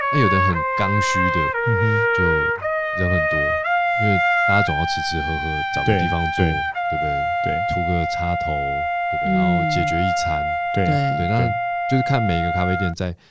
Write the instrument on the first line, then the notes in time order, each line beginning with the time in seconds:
trumpet
0.00 C#5
0.54 C5
1.53 A#4
2.61 D#5
3.63 F5
4.66 G5
6.74 F5